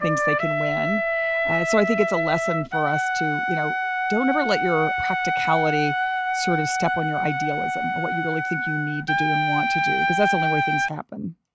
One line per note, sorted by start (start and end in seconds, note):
0.00 0.39 D5
0.39 2.66 E5
2.71 9.07 F#5
9.07 10.88 G5